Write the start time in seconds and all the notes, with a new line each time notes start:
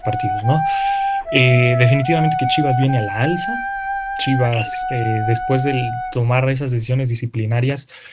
0.00 F#5
0.42 G5
1.24 E5
2.03 F#5
2.87 G5
4.52 F#5